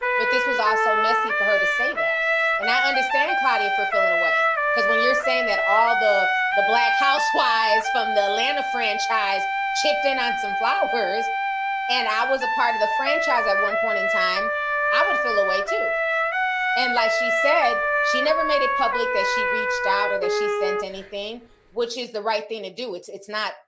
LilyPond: \new Staff \with { instrumentName = "trumpet" } { \time 4/4 \tempo 4 = 92 b'4 a'4 d''4 e''4 | fis''8 g''16 a''16 g''4 e''4 d''4 | e''4 fis''4 g''4 a''4 | g''1~ |
g''2. a''4 | e''8 d''8 e''4 d''2 | e''4 fis''4 e''4 d''4 | cis''4 b'2 gis'4 | }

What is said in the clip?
but this was also messy for her to say that and i understand claudia for feeling away because when you're saying that all the the black housewives from the atlanta franchise chipped in on some flowers and i was a part of the franchise at one point in time i would feel away too and like she said she never made it public that she reached out or that she sent anything which is the right thing to do it's it's not